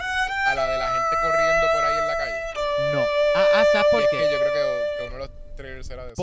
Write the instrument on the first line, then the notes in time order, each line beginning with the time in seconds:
violin
0.00 F#5
0.28 G5
0.57 E5
2.55 D5